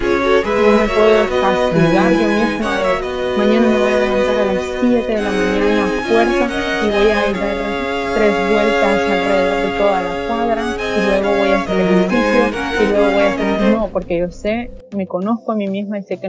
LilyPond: <<
  \new Staff \with { instrumentName = "violin" } { \time 4/4 \tempo 4 = 139 cis''4 e''2 dis''4 | gis''2 fis''8 e''8 dis''4~ | dis''1 | fis''4 gis''2 fis''4 |
gis''4 f''2.~ | f''1~ | f''8 fis''8 gis''4 f''4 dis''4 | gis''4 fis''4 f''4 dis''4 | }
  \new Staff \with { instrumentName = "violin" } { \time 4/4 gis'8 a'8 b'4 cis''4 b'4~ | b'2 cis''4 b'4~ | b'1 | gis'2 dis''8 cis''8 dis''4~ |
dis''8 c''8 cis''2.~ | cis''1~ | cis''4 dis''4 cis''4 ais'4 | c''4 ais'4 gis'8 cis''8 ais'8 c''8 | }
  \new Staff \with { instrumentName = "viola" } { \time 4/4 f'8 fis'8 gis'4 fis'2 | e'4. dis'8 cis'8 fis'4.~ | fis'1 | dis'2 f'4 ais'4 |
gis'1~ | gis'1~ | gis'2. fis'8 f'8 | dis'4 cis'8 dis'8 cis'4. c'8 | }
  \new Staff \with { instrumentName = "cello" } { \time 4/4 cis'4 gis4 ais4 b4 | e8 fis8 gis4 ais4 b4~ | b1 | c'2 cis'2 |
c'8 gis8 cis'2.~ | cis'1~ | cis'4 c'4 cis'4 fis4 | gis4 ais8 c'8 cis'8 ais8 g8 a8 | }
>>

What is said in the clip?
No me puedo castigar yo misma de mañana me voy a levantar a las 7 de la mañana a fuerza y voy a dar tres vueltas alrededor de toda la cuadra y luego voy a hacer ejercicio y luego voy a hacer no porque yo sé me conozco a mí misma y sé que